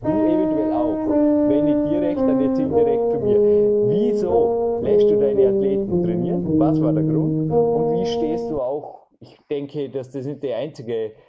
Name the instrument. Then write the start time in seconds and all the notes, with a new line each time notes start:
tuba
0.04 D#4
1.08 D4
2.15 C4
2.71 A#3
3.20 G#3
4.29 A#3
4.83 G#3
5.34 G3
5.90 F3
6.44 D#3
7.49 A#3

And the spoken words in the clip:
Du eventuell auch wenn nicht direkt, dann jetzt indirekt von mir. Wieso lässt du deine Athleten trainieren? Was war der Grund? Und wie stehst du auch, ich denke, dass das nicht die einzige